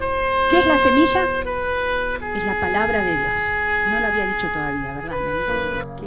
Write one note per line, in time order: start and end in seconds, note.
0.00 1.45 C5
1.45 2.18 B4
2.21 5.10 G#4
5.10 5.83 B4